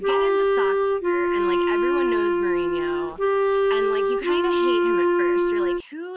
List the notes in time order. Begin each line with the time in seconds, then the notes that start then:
0.00 G4
1.01 F4
3.18 G4
4.22 F4